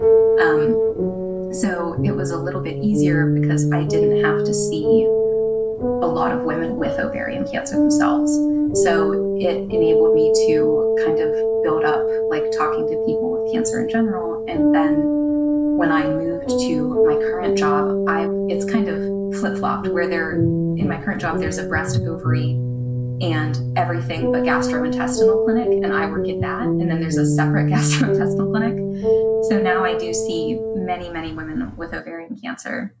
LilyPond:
\new Staff \with { instrumentName = "tuba" } { \time 4/4 \tempo 4 = 62 a4 fis4 cis4 d4 | gis4 a4 b4 cis'4 | d'4 g4 a2~ | a2. d'4~ |
d'8 cis'8 b8 a8 g2~ | g8 fis8 e8 cis8 fis4 b,4~ | b,4 b4 a8 g8 fis8 e8 | d4 g4 a2 | }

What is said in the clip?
um, so it was a little bit easier because I didn't have to see a lot of women with ovarian cancer themselves. So it enabled me to kind of build up like talking to people with cancer in general, and then when I moved to my current job, I it's kind of flip flopped where there in my current job, there's a breast, ovary, and everything but gastrointestinal clinic, and I work in that. And then there's a separate gastrointestinal clinic. So now I do see many, many women with ovarian cancer.